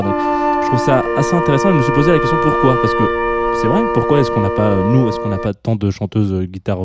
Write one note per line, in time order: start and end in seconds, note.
0.00 1.01 D4
0.00 5.46 F4
0.00 5.46 D5
0.00 0.96 A5
0.96 5.46 A#5
1.03 5.46 A#3